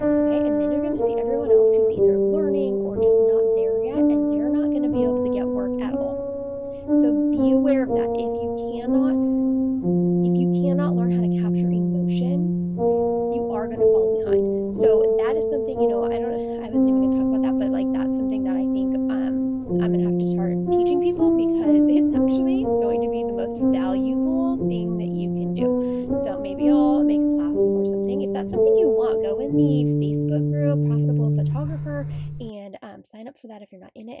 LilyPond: \new Staff \with { instrumentName = "tuba" } { \time 4/4 \tempo 4 = 61 d'4 ais8 a8 g4 a4 | d'4 b4 cis'4 d'8 c'8 | ais4 c'4 f2~ | f4 ais4 a8 g8 a4 |
ais4 c'2. | f4 f'8 e'8 d'8 c'8 ais4 | c'4 f4 b8 cis'8 d'4 | g4 a4 d2 | }